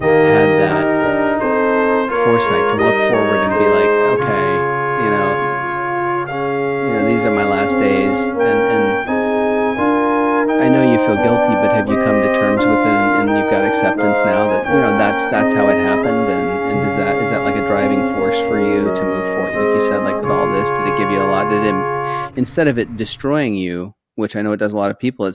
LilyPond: <<
  \new Staff \with { instrumentName = "trumpet" } { \time 4/4 \tempo 4 = 86 dis''4 ais'4 c''4 cis''4 | dis''8 cis''8 c''4 cis''2~ | cis''4 f''2. | g''4 gis''2 g''4~ |
g''4 dis''4 f''4 g''4 | f''8 g''16 gis''16 g''4 dis''4 f''4~ | f''2. dis''4~ | dis''4 cis''2. | }
  \new Staff \with { instrumentName = "horn" } { \time 4/4 g'2 a'4 ais'4~ | ais'4 gis'2. | f'4 gis'2. | ais'4 gis'4 ais'4. c''8 |
d''4 c''4. ais'4. | c''4 ais'4 gis'2~ | gis'2 ais'2 | gis'1 | }
  \new Staff \with { instrumentName = "trombone" } { \time 4/4 ais4 dis'2 f'4 | dis'2 f'2~ | f'4 cis'2.~ | cis'4 dis'4 f'4 dis'4 |
d'4 g'4 f'4 dis'8 d'8 | dis'4 cis'4 dis'4 cis'4~ | cis'1 | c'4 f'2. | }
  \new Staff \with { instrumentName = "tuba" } { \time 4/4 dis4 dis'8 d'8 c'4 ais8 gis8 | g4 gis4 cis2~ | cis2 cis'4 c'4 | ais4 c'4 d'4 dis'4 |
b4 c'4 d'4 dis'4 | gis4 ais4 c'4 cis'4 | cis4 cis'8 c'8 ais8 gis8 fis4 | gis4 cis2. | }
>>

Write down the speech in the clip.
had that foresight to look forward and be like, okay, you know, you know, these are my last days, and and I know you feel guilty, but have you come to terms with it and, and you've got acceptance now that, you know, that's, that's how it happened. And, and does that, is that like a driving force for you to move forward? Like you said, like with all this, did it give you a lot? Did it, instead of it destroying you, which I know it does a lot of people, it